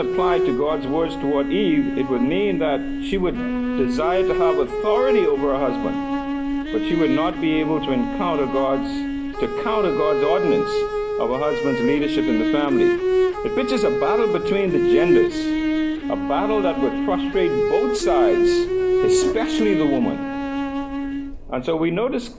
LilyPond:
\new Staff \with { instrumentName = "viola" } { \time 4/4 \tempo 4 = 90 fis'4 cis'2.~ | cis'4 b4 fis'4 gis'4 | cis'2 dis'4 cis'4~ | cis'2 gis'2~ |
gis'4 ais'4 dis'4 f'8 fis'8 | gis'2 f'4 dis'4 | cis'2 gis'4 f'4 | fis'4 dis'4 cis'2 | }